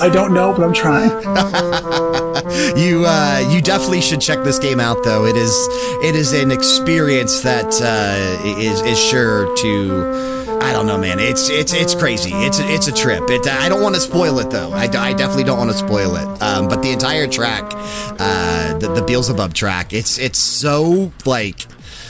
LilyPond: \new Staff \with { instrumentName = "bassoon" } { \time 4/4 \tempo 4 = 99 c'8 b8 a4 g8 f8 e4 | f4 g4 c4 c'4 | b2~ b16 c'4.~ c'16~ | c'16 a4 gis4 a4 b8.~ |
b16 c'4 a4 c'4 f8.~ | f16 g4 a8 b8 c'4 c8.~ | c16 g2~ g8. c4~ | c4 gis4 a4 e4 | }